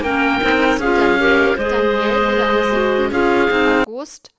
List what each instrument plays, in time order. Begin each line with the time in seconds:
0.00 cello A#3, clarinet C#4 A#4, oboe G5
0.40 cello C4, clarinet D#4
0.77 cello C#4, clarinet F4 G#4, oboe F5
1.18 clarinet G4 A#4
1.56 cello G#3, clarinet G#4 C5, oboe D#5
2.71 clarinet F#4
3.10 cello C#4, clarinet F4 G#4, oboe F5
3.49 cello C4, clarinet D#4